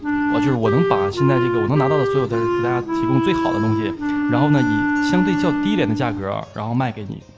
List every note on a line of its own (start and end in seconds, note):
0.00 0.57 D4
0.62 1.13 G4
1.13 1.69 F4
1.71 2.28 G4
2.28 2.84 F4
2.84 3.96 E4
3.96 6.23 D4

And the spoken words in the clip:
我就是我能把现在这个我能拿到的所有的给大家提供最好的东西，然后呢以相对较低廉的价格，然后卖给你。